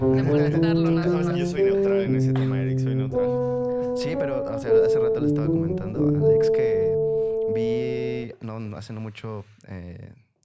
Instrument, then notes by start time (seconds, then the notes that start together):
tuba
0.00 C3
0.25 D3
0.52 E3
1.03 F3
1.56 G3
2.06 C3
3.12 B3
4.13 C#4
4.66 A3
5.17 D3
5.44 E3
5.67 F#3
5.96 D3
6.19 A3